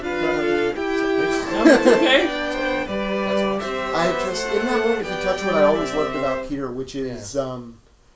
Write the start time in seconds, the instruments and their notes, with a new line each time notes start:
0.00 cello D4, viola F4, violin B4 F5
0.40 violin A4
0.75 viola E4, cello E4, violin G4 G5
1.45 cello A3, violin C5 A5
2.16 cello B3, viola D4, violin D5 G5
2.52 violin C5
2.85 cello G3, viola G4, violin B4 D5
3.59 cello C4, violin C5 E5
3.94 cello B3
4.28 cello A3, viola A4, violin F#5
5.02 cello B3, viola G4, violin D5 G5
5.40 cello G3
5.74 cello C4, violin E5
6.12 violin C5